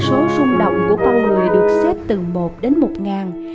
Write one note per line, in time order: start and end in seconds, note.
0.00 0.48 C#3
0.00 0.48 G#3
0.00 0.50 F4
0.00 0.96 C#5
0.48 0.98 F3
0.48 0.96 C#4
0.48 0.98 G#4
0.97 1.46 G3
0.97 1.22 A#3
0.97 1.45 A#4
0.97 1.33 D#5
1.24 1.96 D#4
1.35 1.46 C#5
1.45 1.95 G#3
1.45 1.93 G#4
1.45 1.94 B4